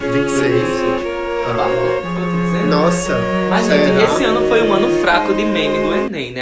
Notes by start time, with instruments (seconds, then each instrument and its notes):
0.00 cello C#4, viola F4, violin G#4 C#5
0.50 cello C4
1.01 cello A#3, violin A#4
1.50 viola F#4, violin C5
2.03 cello F3, viola G#4, violin C#5
3.04 cello F#3, viola A#4, violin D#5
3.57 viola G#4
4.04 cello D#3, viola F#4
4.57 viola F4
5.08 cello G#3, viola D#4, violin C5
5.61 viola F#4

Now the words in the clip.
26. 2026. Ai. Falou, tô te dizendo. Nossa. Mas, será? gente, esse ano foi um ano fraco de meme do Enem, né?